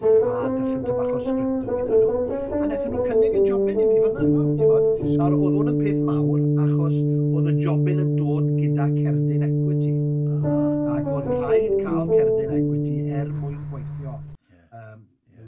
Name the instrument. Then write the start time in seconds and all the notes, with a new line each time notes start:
tuba
0.01 A3
0.21 B3
0.42 C4
0.83 B3
1.25 C4
1.67 B3
1.90 A3
2.07 B3
2.29 C#4
2.51 D4
2.68 C#4
2.93 B3
3.11 A3
3.32 G3
3.74 A3
4.18 D3
4.58 A3
5.01 D3
10.43 D4
11.03 C#4
11.26 B3
11.46 A3
11.67 G3
11.87 E3
12.07 A3
12.48 D3